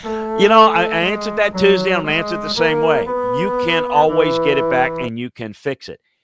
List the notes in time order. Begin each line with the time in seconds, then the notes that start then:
0.03 A3
1.00 G#3
1.53 F#3
2.03 G#3
2.55 A#3
3.05 B3
4.07 E3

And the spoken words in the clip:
You know, I, I answered that Tuesday. I'm going to answer it the same way. You can always get it back and you can fix it